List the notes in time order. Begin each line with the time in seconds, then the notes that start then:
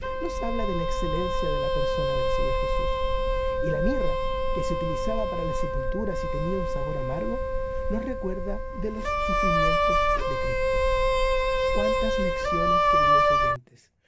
0.02 C5
9.05 D5
10.19 C5
12.45 D5